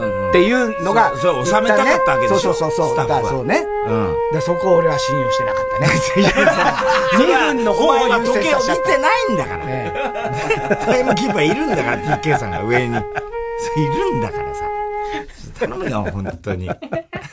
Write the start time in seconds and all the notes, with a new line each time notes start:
0.00 C5
0.50 C#5
1.45 C5
2.41 A#4
3.40 G#4
3.88 A#4
4.36 C5
6.28 C#5
6.80 C5
7.27 A#4
8.22 C5
9.44 G#4
13.31 A#4
14.28 G#4